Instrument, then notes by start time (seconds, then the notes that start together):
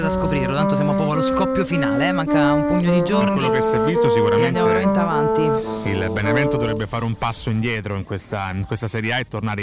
bassoon
0.00 F#3
0.55 G3
1.11 C4
1.69 C#4
2.25 D4
2.84 F3
3.09 G3
3.40 A3
3.92 A#3
4.53 A3
4.81 G3
5.09 A3
5.61 A2
6.22 D3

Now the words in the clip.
da scoprirlo, tanto siamo proprio allo scoppio finale, eh? manca un pugno di giorni. Per quello che si è visto sicuramente. E andiamo veramente avanti. Il Benevento dovrebbe fare un passo indietro in questa, in questa Serie A e tornare